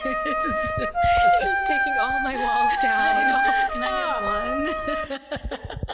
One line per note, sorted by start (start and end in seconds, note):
0.00 0.92 D#5
0.93 1.39 F5
1.39 2.31 G5
2.32 2.77 G#5
2.77 3.68 G5
3.68 5.07 D#5